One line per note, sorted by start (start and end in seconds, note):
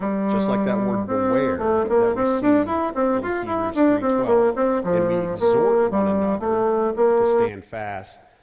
0.00 1.06 G3
1.06 1.58 C4
1.58 1.85 A3
1.89 2.15 A#3
2.15 2.41 C4
2.41 2.66 D4
2.66 2.92 E4
2.95 3.21 C4
3.21 3.46 F4
3.46 3.72 E4
3.75 4.00 D4
4.00 4.26 C4
4.26 4.53 A#3
4.55 4.82 C4
4.83 5.37 F3
5.39 5.90 A#3
5.90 6.39 G3
6.39 6.93 A3
6.95 7.49 A#3